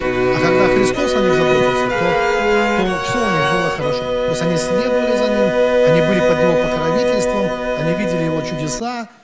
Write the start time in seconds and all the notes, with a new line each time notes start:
0.00 B2 D#4 F#4 B4
0.93 B3 F#4 B4 D#5
1.89 A#3 G#4 F5
2.37 G#3
2.84 A#3 F#4 C#5 F#5
3.79 B3 B4 D#5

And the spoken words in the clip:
А когда Христос о них заботился, то, то все у них было хорошо. То есть они следовали за Ним, они были под Его покровительством, они видели Его чудеса,